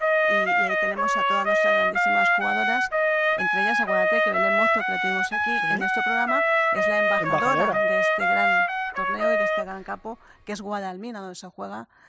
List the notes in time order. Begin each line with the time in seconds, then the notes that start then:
0.00 D#5
0.46 F5
0.68 D#5
0.96 C#5
1.45 D#5
1.94 F5
2.40 F#5
2.91 D#5
3.37 G#5
3.86 D#5
4.33 E5
4.79 F#5
5.31 G#5
5.80 F#5
6.27 E5
6.75 D#5
7.24 C#5
7.72 D#5
8.19 F5
8.68 F#5
8.94 C#5
9.19 D#5